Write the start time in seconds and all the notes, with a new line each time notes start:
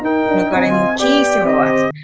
0.00 D#4 A#4 G5
0.28 D4
0.51 C4 D#5 G#5
0.69 F4
0.98 B3 G4 D5 G5
1.42 C4 D#5
1.57 C5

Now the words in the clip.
sino que ahora hay muchísimo más.